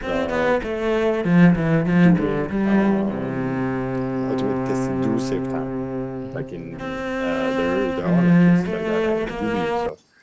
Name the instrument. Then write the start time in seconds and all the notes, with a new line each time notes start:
cello
0.02 C4
0.29 B3
0.63 A3
1.24 F3
1.55 E3
1.85 F3
2.18 D3
2.49 G3
3.08 C3
6.79 C4
8.03 F3
8.65 A3
9.29 A#3